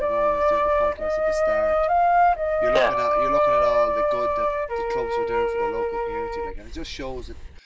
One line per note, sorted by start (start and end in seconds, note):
0.00 0.94 D5
0.97 1.88 D#5
1.88 2.35 F5
2.36 2.82 D#5
2.82 4.68 D5
4.68 6.56 A#4